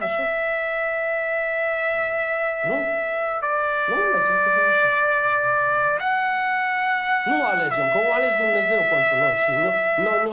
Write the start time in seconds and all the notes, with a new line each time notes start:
0.00 E5
3.42 D5
6.00 F#5
7.70 E5